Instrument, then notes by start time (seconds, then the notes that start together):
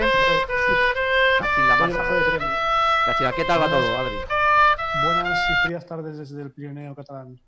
oboe
0.00 C5
0.48 B4
0.94 C5
1.42 D5
1.91 B4
2.39 E5
3.30 C5
4.29 D5
4.77 E5
5.24 F5